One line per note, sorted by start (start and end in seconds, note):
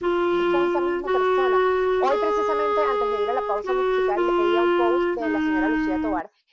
0.00 1.04 F4
1.04 2.07 F#4
2.08 3.63 G#4
3.64 4.14 F#4
4.14 5.17 F4
5.18 6.20 D#4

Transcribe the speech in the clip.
Es con esa misma persona. Hoy precisamente, antes de ir a la pausa musical, leía un post de la señora Lucía Tobar